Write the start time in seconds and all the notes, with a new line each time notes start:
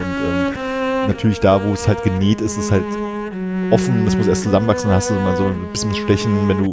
0.00 C#4
0.55 C4
1.13 A#3
2.21 G#3
3.31 F#3
4.44 B3
5.52 G#3